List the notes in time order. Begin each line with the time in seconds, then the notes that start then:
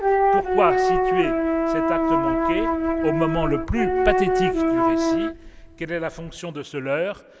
0.00 G4
0.43 F#4
1.22 E4
3.73 F#4
4.52 E4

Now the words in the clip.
Pourquoi situer cet acte manqué au moment le plus pathétique du récit quelle est la fonction de ce leurre